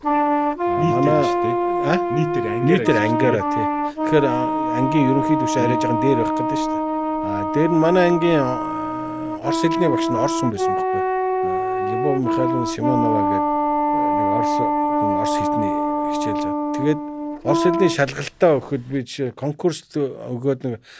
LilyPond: \new Staff \with { instrumentName = "saxophone" } { \time 4/4 \tempo 4 = 107 d'4 f'2.~ | f'4 dis'4 d'4 dis'4~ | dis'1~ | dis'1~ |
dis'8. e'2 fis'4~ fis'16~ | fis'4.~ fis'16 e'4 d'4~ d'16~ | d'1~ | d'2. e'4 | }